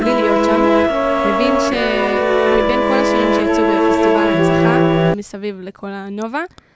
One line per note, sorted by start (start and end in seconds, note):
0.00 0.85 G#3
0.00 0.88 E4
0.00 0.88 B4
0.00 1.71 E5
0.85 1.71 A#3
0.85 1.74 C#4
0.85 1.76 C#5
1.73 2.17 B3
1.73 2.60 F#4
1.73 3.43 B4
1.73 3.44 D5
2.17 2.60 A3
2.60 3.46 G#3
2.60 5.14 E4
3.43 4.31 A3
3.43 4.29 A4
3.43 5.14 C#5
4.32 5.14 E3
4.32 5.14 G4